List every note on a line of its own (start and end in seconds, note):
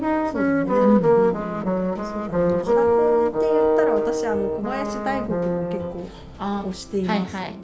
0.00 0.33 D#4
0.33 0.66 C#4
0.67 1.00 B3
1.01 1.32 A#3
1.32 1.64 G#3
1.64 1.96 F#3
1.96 2.29 G#3
2.31 2.64 F3
2.65 3.31 A#3
3.31 4.61 D#3
4.61 5.27 G#3
5.27 5.93 F3